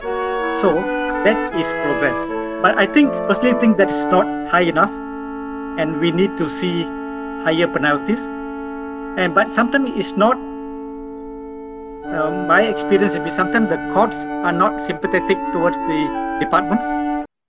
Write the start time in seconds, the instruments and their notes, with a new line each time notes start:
0.00 bassoon A#3, clarinet F#4, oboe C#5, flute F#5
0.38 clarinet E4
0.75 bassoon B3, clarinet D4, oboe B4
1.13 oboe A4
1.49 bassoon E3, clarinet E4, oboe G#4, flute E5
1.88 flute D5
2.27 bassoon A3, oboe A4, flute C#5
3.00 bassoon F3, clarinet A3, flute D5
3.40 bassoon E3
3.74 bassoon D3, clarinet D4, flute F#5
4.50 bassoon A3, clarinet C#4, flute E5
12.00 bassoon D3, clarinet D4, flute F#5
14.26 bassoon D4
15.00 bassoon C#4, clarinet E4, flute A5
15.40 clarinet D4
15.79 clarinet E4
16.13 flute G5
16.48 bassoon D4, clarinet D4, flute F#5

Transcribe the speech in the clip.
So that is progress. But I think, personally think that is not high enough and we need to see higher penalties. And but sometimes it's not. Uh, my experience is be sometimes the courts are not sympathetic towards the departments.